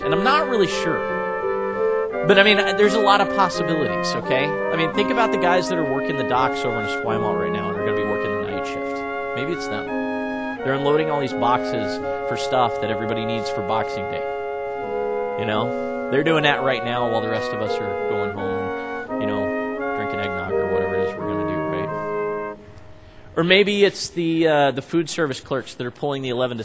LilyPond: <<
  \new Staff \with { instrumentName = "trumpet" } { \time 4/4 \tempo 4 = 85 d''2. f''16 g''8. | dis''8 d''8 dis''4 d''4 c''4 | dis''4 f''4 cis''4 dis''4 | f''4. fis''8 gis''4 fis''4~ |
fis''4 f''2.~ | f''2. fis''4 | dis''4 f''4 fis''4 dis''4 | f''4 dis''4 cis''4 c''4 | }
  \new Staff \with { instrumentName = "horn" } { \time 4/4 b'4 c''4 b'8 c''8 d''4 | c''2 b'4 g'4 | gis'1~ | gis'2. cis''4 |
dis''4 cis''2.~ | cis''4 b'4 cis''2 | b'2 ais'4 gis'4~ | gis'4 ais'4 gis'8 g'8 gis'4 | }
  \new Staff \with { instrumentName = "trombone" } { \time 4/4 g'4 a'2 g'4~ | g'4 gis'8 f'8 d'8 dis'16 f'16 dis'4~ | dis'4 cis'4 gis4 c'4 | cis'2 dis'4 ais'4 |
gis'1~ | gis'2. fis'4~ | fis'4 gis'4 cis'4 dis'4 | cis'4 ais4 dis'2 | }
  \new Staff \with { instrumentName = "tuba" } { \time 4/4 g4. fis8 g8 a8 b8 g8 | c'4 f4 g4 c'4~ | c'4 cis'4 f4 gis4 | cis'2 c'4 ais4 |
c'4 cis'2.~ | cis'4 gis4 b4 ais4 | b4 ais8 gis8 ais4 c'4 | cis'4 g4 dis4 gis4 | }
>>